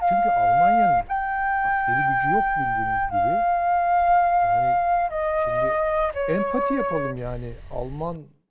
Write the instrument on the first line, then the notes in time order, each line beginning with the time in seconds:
flute
0.00 F5
1.07 G5
3.10 F5
5.10 D#5
6.14 C#5